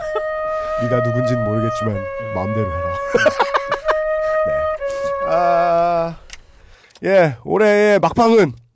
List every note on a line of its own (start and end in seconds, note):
0.00 1.90 D#5
1.92 3.82 C#5
3.82 4.77 D#5
4.79 5.74 C#5